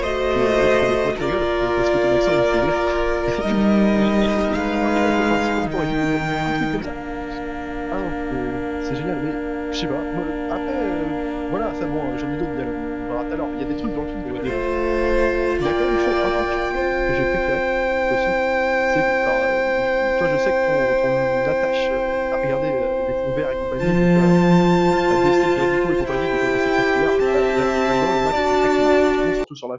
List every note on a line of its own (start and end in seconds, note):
0.00 1.15 A3
0.00 1.17 F#4
0.00 1.13 C5
0.00 1.16 D#5
1.16 3.43 A#3
1.16 3.42 F4
1.16 4.56 A#4
1.16 3.40 D5
3.40 4.55 G3
3.40 6.81 D#4
3.40 4.53 D#5
4.53 5.66 G#3
4.53 5.68 B4
4.53 5.66 F5
5.66 6.79 D#3
5.66 14.44 A#4
5.66 6.83 G5
6.82 14.47 A#3
6.82 14.46 D4
6.82 15.60 F5
14.44 15.60 A3
14.44 17.85 F4
14.44 15.57 C5
15.60 16.73 A#3
15.60 16.73 D5
15.60 23.79 G5
16.74 23.81 C4
16.74 27.22 C5
17.85 23.80 E4
23.79 24.92 F3
23.79 26.06 F4
23.79 26.05 A5
24.92 26.05 F4
26.05 27.18 E4
26.05 28.33 G4
26.05 27.19 G5
27.19 28.33 C4
27.19 28.31 E5
27.19 29.44 A5
28.31 29.44 D4
28.31 29.44 F#4
28.31 29.44 D5